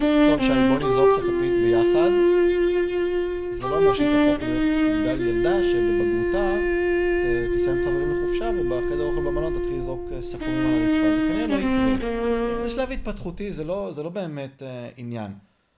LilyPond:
\new Staff \with { instrumentName = "viola" } { \time 4/4 \tempo 4 = 150 d'4 c'4 g'4 f'4~ | f'1~ | f'4 g'4 d'4 dis'4~ | dis'4 f'2.~ |
f'1~ | f'1~ | f'2 dis'2~ | dis'8. cis'16 c'4 ais2 | }